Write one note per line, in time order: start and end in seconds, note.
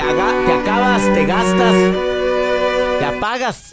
0.00 0.64 B3
0.00 1.29 D4
0.00 0.63 F#4
0.00 1.29 B4
0.63 1.29 G3
0.63 1.28 B4
1.29 1.93 F#3
1.29 3.22 F#4
1.29 1.94 A#4
1.29 1.91 C#5
1.91 3.23 B3
1.91 3.23 B4
1.91 3.20 D5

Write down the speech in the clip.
haga, te acabas, te gastas, te apagas.